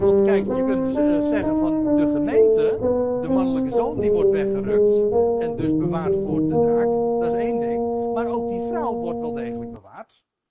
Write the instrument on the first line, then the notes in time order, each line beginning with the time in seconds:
tuba
0.00 G3
0.48 C4
0.95 D4
1.42 D#4
1.85 D4
2.31 A3
2.81 B3
3.27 C4
3.71 A#3
3.97 G#3
4.19 G3
4.66 G#3
5.11 A#3
5.59 D#3
5.81 F3
6.03 G3
6.27 D#3
6.51 A#3